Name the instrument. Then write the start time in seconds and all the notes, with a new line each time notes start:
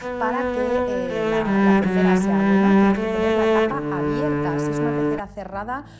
cello
0.01 B3
1.09 A3
1.45 G3
1.84 F#3
2.21 G3
2.95 A3
3.70 D3